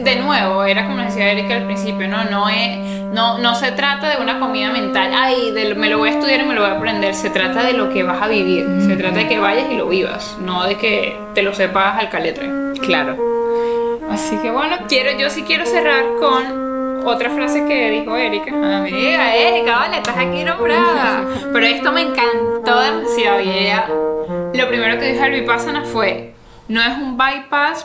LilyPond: \new Staff \with { instrumentName = "bassoon" } { \time 4/4 \tempo 4 = 73 g1~ | g4 c'2 d'4 | dis'4 c'4 cis'4 dis'4 | gis2. cis'8 c'8 |
ais4 dis'4 gis4 ais4 | c'4 d'4 dis'8 d'8 c'8 ais8 | gis8 f8 ais8 c'8 cis'8 c'8 ais8 a8 | ais8 fis8 dis8 f8 ais,2 | }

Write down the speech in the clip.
de nuevo, era como decía Erika al principio, ¿no? No, es, no, no se trata de una comida mental, ay, me lo voy a estudiar y me lo voy a aprender, se trata de lo que vas a vivir, se trata de que vayas y lo vivas, no de que te lo sepas al caletre. Claro. Así que bueno, quiero, yo sí quiero cerrar con otra frase que dijo Erika, amiga Erika, vale, estás aquí nombrada. Pero esto me encantó demasiado y ella, lo primero que dijo al Vipassana fue, no es un bypass